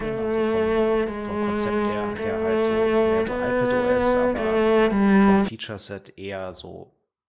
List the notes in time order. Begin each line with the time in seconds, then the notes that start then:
0.00 A3
1.07 G#3
2.17 A3
3.27 B3
4.38 A3
4.90 G3